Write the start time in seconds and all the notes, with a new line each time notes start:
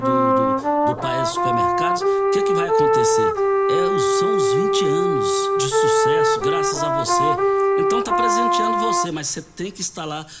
0.00 C4
0.62 D4
1.01 E4
1.35 F4
2.00 G4
2.67 A4
3.35 G4
5.71 A4
6.40 G4
6.75 E4
7.07 F4
7.37 G4
8.09 F4